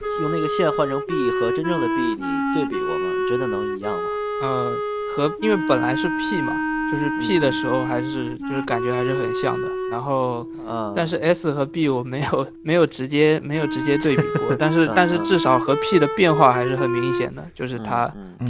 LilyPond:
\new Staff \with { instrumentName = "clarinet" } { \time 4/4 \tempo 4 = 111 gis'2 fis'4 e'4 | cis'4 fis'2 gis'4~ | gis'2 dis'2~ | dis'2.~ dis'8 cis'8 |
fis'2~ fis'8 e'4.~ | e'1~ | e'4 dis'4 gis'4 e'8 dis'8 | e'4 a'4 gis'8 fis'8 f'4 | }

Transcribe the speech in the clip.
用那个线换成 B 和真正的 B，你对比过吗？真的能一样吗？呃和因为本来是 P 嘛，就是嗯 P 的嗯。时候还是就是感觉还是很像的，然后嗯，但是 S 和 B 我没有没有直接没有直接对比过， 但是但是至少和 P 的变化还是很明显的，就是嗯它嗯。